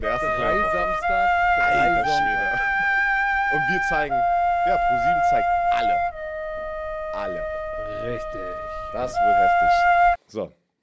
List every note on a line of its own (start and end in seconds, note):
0.02 1.01 D#5
1.01 2.02 F5
2.02 4.06 G5
4.09 6.10 F5
6.10 9.13 D#5
9.13 10.15 F5